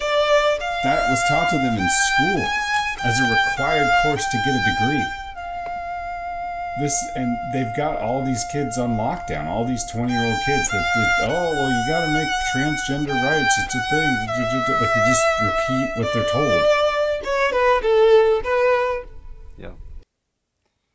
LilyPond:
\new Staff \with { instrumentName = "violin" } { \time 4/4 \tempo 4 = 101 d''4 f''2 g''4 | gis''4 g''4 f''4 g''4~ | g''4 f''2.~ | f''1~ |
f''4 g''4 f''4 fis''4~ | fis''2 g''4 fis''4 | e''2. d''4~ | d''4 cis''8 b'8 a'4 b'4 | }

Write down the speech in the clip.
that was taught to them in school as a required course to get a degree. This and they've got all these kids on lockdown, all these 20 year old kids that, that oh well you got to make transgender rights, it's a thing. Like they just repeat what they're told. Yeah.